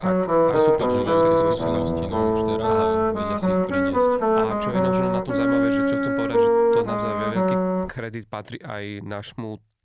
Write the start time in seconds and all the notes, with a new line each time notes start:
0.02 F#3
0.26 E3
0.52 D#3
0.79 B2
1.05 E3
1.56 E2
2.10 A2
2.61 A3
3.13 G#3
3.41 F#3
3.69 C#4
3.92 B3
4.20 A3
4.49 G#3
4.72 F#3
5.28 C#4
6.32 A#3
6.85 G#3
7.34 F#3